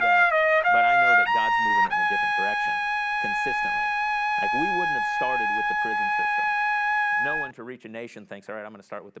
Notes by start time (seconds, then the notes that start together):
0.00 F5
0.31 D#5
0.64 F5
1.26 A#5
1.89 G#5